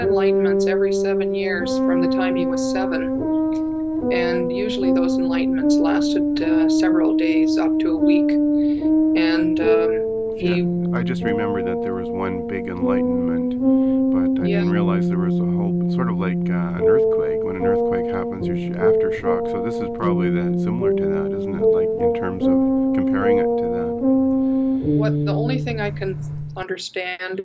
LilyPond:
\new Staff \with { instrumentName = "tuba" } { \time 4/4 \tempo 4 = 75 g2 c'2 | dis'4 b4 c'4 d'4 | dis'2 d'4 dis'4 | a4 f4 ais2 |
b4 c'4 f2~ | f4 a4 ais4 f8 a8 | ais4 f4 g4 a8 ais8 | c'4 ais4 c'4 d4 | }